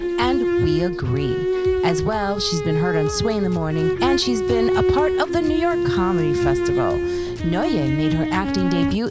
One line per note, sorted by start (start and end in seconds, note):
0.00 1.03 F4
1.05 2.11 F#4
2.11 3.68 G#4
3.70 3.96 F#4
3.97 4.21 F4
4.21 5.26 F#4
5.26 7.37 F4
7.39 8.42 D#4
8.42 8.95 C#4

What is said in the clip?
and we agree. As well, she's been heard on Sway in the Morning, and she's been a part of the New York Comedy Festival. Nonye made her acting debut